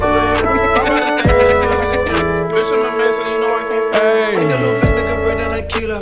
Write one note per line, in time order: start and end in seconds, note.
0.00 0.42 D4
0.00 0.41 F#4
0.00 1.23 A4
0.00 0.40 D5
0.42 0.84 C#4
0.42 0.81 E4
0.42 0.82 E5
0.81 1.22 D4
0.81 1.25 D4
0.81 1.24 F#5
1.24 2.08 G#3
1.24 2.07 B3
1.24 2.09 B4
1.24 1.63 E5
1.63 2.47 D5
2.08 2.48 E3
2.08 4.36 E4
2.08 2.50 G#4
2.48 5.61 A3
2.48 5.62 A4
2.48 4.34 C#5
4.34 5.61 C#4
4.34 5.59 E5